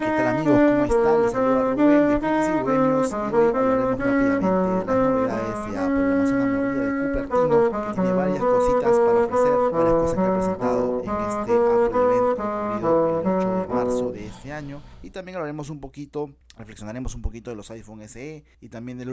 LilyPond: \new Staff \with { instrumentName = "bassoon" } { \time 4/4 \tempo 4 = 136 dis'4 d'4 ais4 c'4 | d'4 dis'4 c'4 gis8 ais8 | c'4 cis'4 fis4 c'4 | gis4 cis'2.~ |
cis'8 b8 ais8 gis8 fis4 b4 | ais4 b4 e4 fis4 | b,4 gis4 ais4 b4 | gis4 e4 fis4 b,4 | }